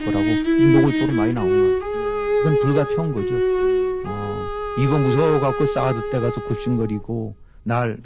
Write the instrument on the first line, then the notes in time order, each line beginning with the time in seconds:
viola
0.00 D#4
0.45 E4
0.87 D#4
1.11 E4
1.37 F#4
1.80 G#4
3.17 F#4
4.04 G#4